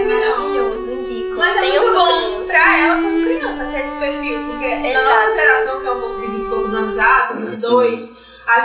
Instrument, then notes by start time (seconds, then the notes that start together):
viola
0.00 A4
0.35 G4
0.75 F#4
2.64 E4
3.39 D4
4.92 A4
5.69 G4